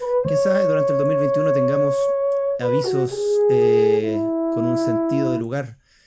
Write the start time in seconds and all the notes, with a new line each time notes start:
0.00 B4
0.24 C#5
2.61 B4
2.84 F#4
3.10 G#4
4.02 E4